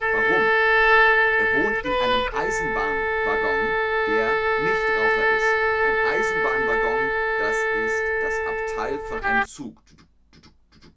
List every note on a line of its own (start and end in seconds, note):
0.01 1.84 A4
1.84 2.30 B4
2.32 9.22 A4
9.22 9.45 G4